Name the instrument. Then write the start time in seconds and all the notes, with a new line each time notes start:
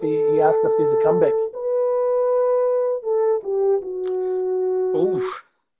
horn
0.00 A4
1.53 B4
3.02 A4
3.43 G4
3.81 F#4